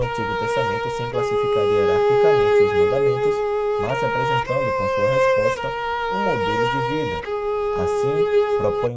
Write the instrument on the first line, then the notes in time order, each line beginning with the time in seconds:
violin
0.01 A#4
1.12 G#4
3.89 A#4
4.45 C5
5.56 A#4
7.24 G#4